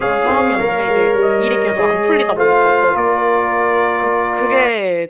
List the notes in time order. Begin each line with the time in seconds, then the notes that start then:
0.00 C#4 G#4 C#5 F5
0.29 C4
0.59 A#3 A#4
0.88 G#3
1.14 G3
1.21 D#5
1.77 G#3 G#4
2.35 A3 F4 C5 F5
2.93 A#3 A#4 D5